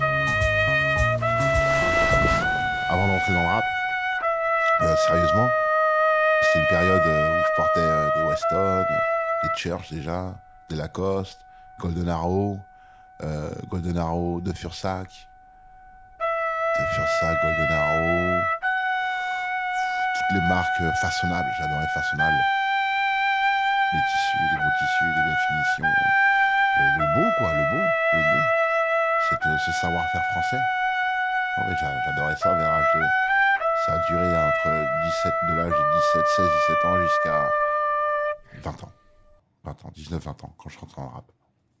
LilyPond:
\new Staff \with { instrumentName = "trumpet" } { \time 4/4 \tempo 4 = 50 dis''4 e''4 fis''4. e''8 | dis''2. e''4 | fis''1~ | fis''4. e''2 fis''8~ |
fis''2~ fis''8 g''4.~ | g''8 fis''4 g''4 e''4.~ | e''8 fis''2~ fis''8 e''8 fis''16 g''16 | e''4.~ e''16 d''2~ d''16 | }